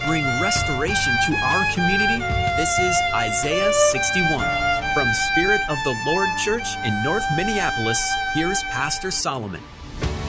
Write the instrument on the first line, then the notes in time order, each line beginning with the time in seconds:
violin
0.00 F5
0.88 G5
1.31 G#5
1.76 G5
2.19 F5
3.50 D5
3.94 G5
4.38 F5
4.81 G5
5.69 A5
6.58 G5